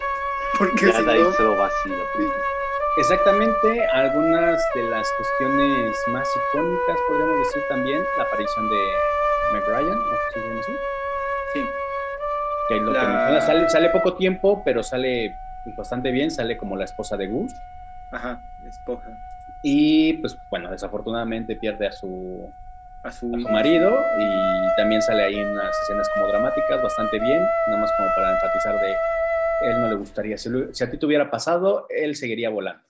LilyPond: \new Staff \with { instrumentName = "flute" } { \time 4/4 \tempo 4 = 64 cis''4 d''4 cis''4 d''4 | e''4 cis''2 b'4 | cis''4 d''2 cis''4~ | cis''4 d''4 e''4 fis''4~ |
fis''1~ | fis''1~ | fis''4 e''2 dis''4~ | dis''4 e''2. | }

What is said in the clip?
Porque ya si de ahí no, solo va así la película. Exactamente, algunas de las cuestiones más icónicas, podríamos decir también, la aparición de Meg Ryan, ¿o si se llama así? sí, Que lo La- que menciona, sale, sale poco tiempo, pero sale pues, bastante bien, sale como la esposa de Gus. ajá, esposa. Y pues bueno, desafortunadamente pierde a su, A su, a su marido y también sale ahí unas escenas como dramáticas bastante bien, nada más como para enfatizar de él no le gustaría, si, lo- si a ti te hubiera pasado, él seguiría volando,